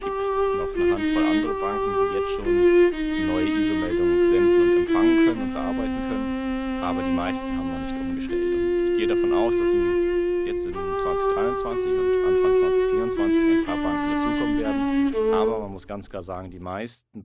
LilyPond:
\new Staff \with { instrumentName = "viola" } { \time 4/4 \tempo 4 = 123 g'4. f'8 dis'4 g'4~ | g'4 f'4 dis'2 | f'2 e'4 c'4~ | c'1~ |
c'4 f'2.~ | f'2 g'2 | fis'2. e'4 | d'2 cis'4 a4 | }